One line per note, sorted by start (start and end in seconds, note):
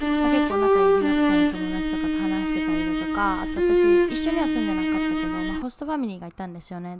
0.00 0.50 D4
0.50 1.01 G4
1.01 1.52 D4
1.53 3.56 D#4
3.56 4.08 F4
4.08 5.62 D#4